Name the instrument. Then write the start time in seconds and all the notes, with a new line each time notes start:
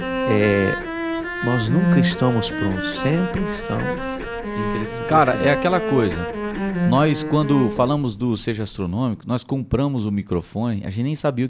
cello
0.00 C4
0.40 F4
0.84 E4
1.23 F4
1.68 F3
2.12 A#3
2.50 D#4
2.74 D4
2.95 C4
3.13 A#3
3.38 G#3
3.58 A#3
3.81 B3
3.97 C4
4.23 A#3
4.43 G#3
4.84 A#3
5.27 C4
5.68 A3
6.14 A#3
6.33 G#3
6.56 G3
6.73 F3
6.98 D#3
7.40 G#3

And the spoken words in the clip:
é, nós nunca estamos prontos. Sempre estamos em crescimento. Cara, é aquela coisa. Nós, quando falamos do Seja Astronômico, nós compramos o microfone, a gente nem sabia o